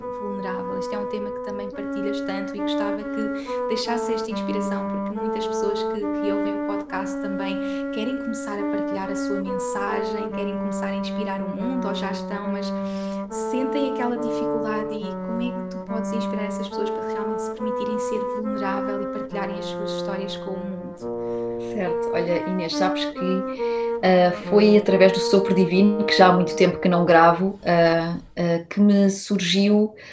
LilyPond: \new Staff \with { instrumentName = "bassoon" } { \time 4/4 \tempo 4 = 70 b2 cis'4 d'8 cis'8 | b8 a8 g4 a4 d'4 | cis'2 d'8 cis'8 b8 a8 | g4. fis4 g4 a8~ |
a8 d4 fis4 g4 a8~ | a8 b4 c'4 f4.~ | f8 ais,4 ais8 dis'8 d'8 c'8 ais8 | gis8 f8 ais4 dis2 | }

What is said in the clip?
vulnerável? Este é um tema que também partilhas tanto e gostava que deixasse esta inspiração, porque muitas pessoas que, que ouvem o podcast também querem começar a partilhar a sua mensagem, querem começar a inspirar o mundo ou já estão, mas sentem aquela dificuldade e como é que tu podes inspirar essas pessoas para realmente se permitirem ser vulnerável e partilharem as suas histórias com o mundo? Certo, olha Inês, sabes que uh, foi através do Sopro Divino, que já há muito tempo que não gravo, uh, uh, que me surgiu